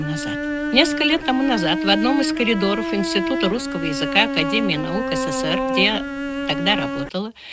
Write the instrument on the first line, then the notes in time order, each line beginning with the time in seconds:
cello
0.00 D4
1.20 D#4
2.35 E4
3.55 C#4
4.74 C4
5.89 C#4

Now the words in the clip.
назад. Несколько лет тому назад в одном из коридоров Института русского языка Академии наук СССР, где я тогда работала,